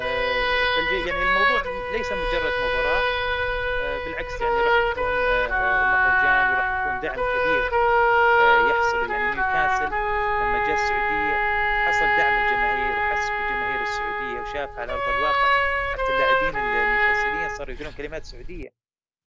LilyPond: \new Staff \with { instrumentName = "oboe" } { \time 4/4 \tempo 4 = 109 b'2 cis''4 b'4~ | b'1 | ais'4 b'4 fis'2~ | fis'4 b'4 ais'2~ |
ais'8 gis'8 fis'4 gis'2~ | gis'1~ | gis'2. cis''4~ | cis''4 c''4 gis'2 | }